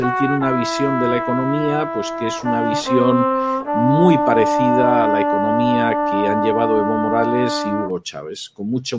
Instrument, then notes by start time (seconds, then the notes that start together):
trombone
0.01 F#4
0.41 E4
2.43 D4
2.85 C4
3.64 D4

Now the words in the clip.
Él tiene una visión de la economía, pues que es una visión muy parecida a la economía que han llevado Evo Morales y Hugo Chávez, con mucho